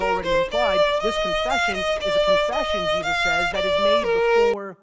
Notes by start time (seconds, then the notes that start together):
0.00 A#4
0.23 C5
0.51 D5
1.00 D#5
1.49 F5
1.73 D#5
2.00 D5
2.52 D#5
3.02 F5
3.55 D5
4.03 A#4